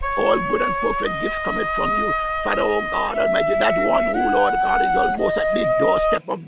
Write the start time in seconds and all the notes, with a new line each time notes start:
0.01 C#5
1.04 D#5
3.13 E5
4.13 F#5
5.17 D#5